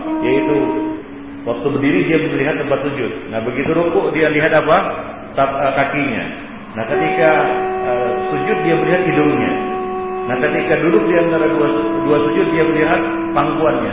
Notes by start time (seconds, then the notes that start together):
0.00 D#4
0.97 C#4
6.86 F#4
10.85 E4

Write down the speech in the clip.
yaitu waktu berdiri dia melihat tempat sujud. Nah, begitu rukuk dia lihat apa? uh, kakinya. Nah, ketika uh, sujud dia melihat hidungnya. Nah, ketika duduk di antara dua dua sujud dia melihat pangkuannya.